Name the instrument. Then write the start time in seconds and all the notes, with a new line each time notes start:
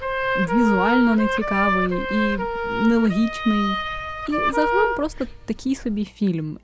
oboe
0.00 C5
0.47 A#4
1.17 C5
1.41 D5
1.90 C5
2.38 A#4
3.09 D#5
4.31 D5
4.52 A#4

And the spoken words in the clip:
візуально нецікавий і нелогічний. І загалом просто такий собі фільм.